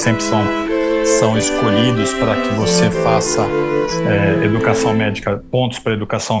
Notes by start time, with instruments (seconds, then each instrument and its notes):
0.00 cello G#3, viola E4, violin B4 E5
0.67 cello A3, violin A4 C5
1.31 cello B3, viola D4, violin G4 D5
1.95 cello C4, viola C4, violin E5
2.27 viola B3
2.58 cello F3, viola A3, violin A4 D5
2.92 cello E3, violin G4 C5
3.23 cello D3, violin F4 B4
3.89 cello E3, violin E4
4.24 viola G#3
4.52 cello A2, viola C4, violin A4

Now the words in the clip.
sempre são, são escolhidos para que você faça é, educação médica, pontos para educação